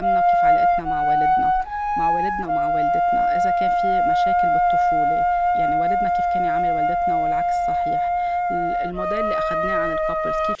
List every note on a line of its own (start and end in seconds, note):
0.00 0.81 F5
0.82 1.63 F#5
1.64 2.45 G#5
2.46 8.93 F5
8.93 10.55 D#5